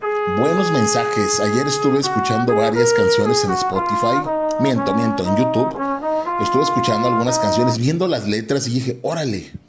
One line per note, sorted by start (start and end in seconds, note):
0.02 2.02 G#4
2.02 2.48 F#4
2.48 2.73 G#4
2.74 3.24 A#4
3.24 3.48 G#4
3.48 3.73 F#4
3.75 4.24 F4
4.24 4.74 D#4
4.74 5.24 C#4
5.24 5.74 D#4
5.76 6.01 C#4
6.01 6.25 D#4
6.25 7.25 F4
7.26 7.76 D#4